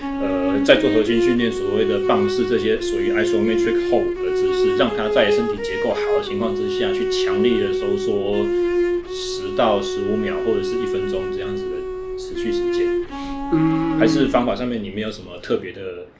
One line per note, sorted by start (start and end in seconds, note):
0.00 0.69 C#4
0.69 1.04 D#4
1.06 1.37 F4
1.37 2.77 F#4
2.78 4.15 F4
4.15 4.85 F#4
4.87 5.57 G#4
5.58 5.91 A#4
5.91 6.26 G#4
6.26 8.32 F#4
8.32 9.02 F4
9.05 12.34 F#4
12.34 13.04 F4
13.09 14.49 C#4